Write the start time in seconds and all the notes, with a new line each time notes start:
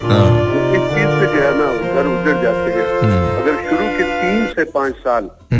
0.00 A#2 D4 F4 D5
0.47 C3 D#4
0.89 D3 F4 A#4
1.37 D#3
1.81 F3 C5
2.72 F4 A4
3.22 D#4
3.63 D4 B4 F5